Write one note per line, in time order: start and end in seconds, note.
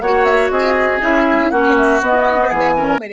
0.00 0.50 A#3
0.00 1.01 F#4
0.00 0.52 C#5
0.00 0.24 F#5
0.24 0.49 E5
0.50 1.00 C4
0.50 1.51 G#4
0.50 1.00 D#5
1.01 1.51 C#4
1.01 1.51 E4
1.01 1.50 E5
1.50 2.01 A#3
1.50 2.01 C#4
1.50 2.48 F#4
1.50 1.75 F#5
1.77 2.02 E5
2.01 2.50 B3
2.01 2.77 B3
2.01 2.50 D#5
2.48 2.98 E3
2.48 2.73 G#4
2.48 2.98 G#5
2.76 2.98 C#4
2.76 2.98 A#4